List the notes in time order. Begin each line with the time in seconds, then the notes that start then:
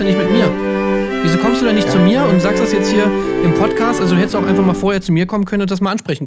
0.00 F#3 D4 A4 D5
0.27 C5
0.52 G3 G4
0.58 B4
1.07 C4 E5
1.62 B3 D4 D5
2.13 E3 E4 C5
2.39 F#3 D4 A4
2.68 G3 B4
2.96 G4
3.22 C3 E4 A4
3.75 D3 D4 F#4
4.03 C4
4.28 G2 B3 D4 G4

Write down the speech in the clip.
du nicht mit mir? Wieso kommst du denn nicht Ja. zu mir und sagst das jetzt hier im Podcast? Also du hättest auch einfach mal vorher zu mir kommen können und das mal ansprechen